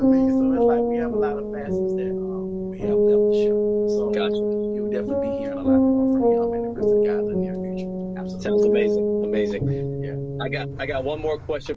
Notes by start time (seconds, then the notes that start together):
0.00 C4
0.55 A#3
1.10 G#3
1.67 F#3
2.81 G#3
5.06 C#4
5.64 C4
6.20 A#3
6.79 G#3
7.32 F#3
8.44 G#3
9.60 C#3